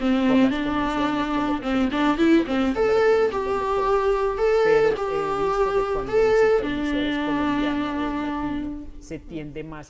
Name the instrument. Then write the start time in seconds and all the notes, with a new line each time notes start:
viola
0.00 C4
0.50 D4
1.61 C4
1.91 D4
2.17 E4
2.46 C4
2.75 A4
3.31 G4
4.38 A4
4.96 G4
6.08 A4
6.62 D4